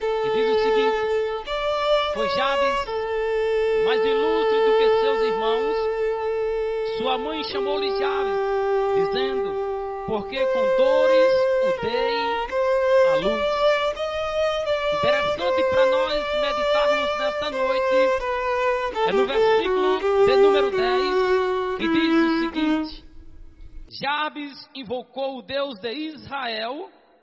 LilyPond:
\new Staff \with { instrumentName = "violin" } { \time 4/4 \tempo 4 = 84 a'2 d''4 cis''4 | a'1~ | a'2~ a'8 g'4.~ | g'2~ g'8 c''4.~ |
c''8 ais'4 c''4 d''4 dis''8~ | dis''8 d''4 c''4 d''4.~ | d''8 c''4 b'4 a'16 g'16 a'8 fis'8 | g'4 fis'4. e'4 dis'8 | }